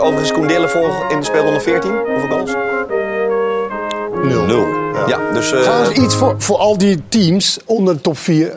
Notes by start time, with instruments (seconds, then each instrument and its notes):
0.00 tuba C4, trombone D#4, horn G#4, trumpet D#5
0.42 tuba C#4, trombone C#4, trumpet F5
0.81 tuba F#3, trombone F#4, horn C#5, trumpet A#5
1.01 trombone F4
1.23 tuba G#3, trombone D#4, horn C5, trumpet G#5
1.64 tuba A#3, trombone C#4, horn A#4, trumpet F#5
1.87 trumpet F5
2.04 tuba C4, trombone D#4, trumpet D#5
2.27 horn G#4
2.46 trombone C#4, tuba C#4, trumpet F5
2.69 trombone C4
2.88 tuba G3, trombone A#3, horn A#4, trumpet D#5
3.29 trumpet C#5
3.69 tuba G#3, trombone D#4, horn G#4, trumpet C5
4.12 tuba F3, trombone C#4, trumpet C#5
4.52 tuba D#3, trombone D#4, trumpet C5
4.71 trombone F4
4.93 tuba C#3, trumpet A#4
5.12 tuba D#3, trombone D#4
5.52 horn G4
5.75 trombone C#4
5.97 tuba G#2, trombone C4, horn D#4, trumpet G#4